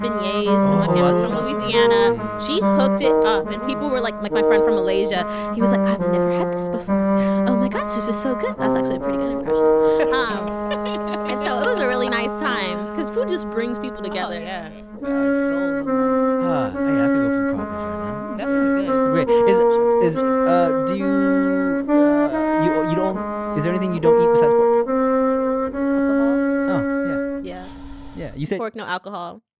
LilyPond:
\new Staff \with { instrumentName = "bassoon" } { \time 4/4 \tempo 4 = 70 gis8 g8 f8 gis8 ais8 gis8 g8 dis8 | gis4 dis4 gis8 g8 f4 | g4 gis4 c8 cis8 dis4 | gis1~ |
gis4. cis'4 c'4 cis'8~ | cis'8 gis4 cis'8 c'8 ais4 c'8~ | c'8 cis'4 d'8 dis'4 gis4 | ais4 c'4 cis'2 | }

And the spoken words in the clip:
beignets because Oh, my family's from gonna say. Louisiana. She hooked it up, and people were like, like my friend from Malaysia. He was like, "I've never had this before. Oh my gosh, this is so good." That's actually a pretty good impression. Um, and so it was a really nice time because food just brings people Oh, together. yeah. Facts. Goals in life. Ah, hey, I could go for some crawfish right now. Mm, that sounds good. Great. Is Chub is sushi. uh do you uh you you don't is there anything you don't eat besides pork? Alcohol, Oh yeah yeah. yeah. You said Pork, no alcohol.